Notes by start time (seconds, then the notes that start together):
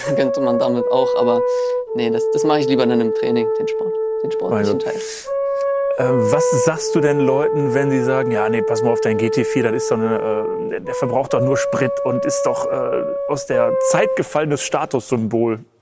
0.00 C#5
0.75 B4
1.87 A4
5.24 C#5
5.97 B4
6.73 A4
10.84 B4
11.26 C#5
13.50 C5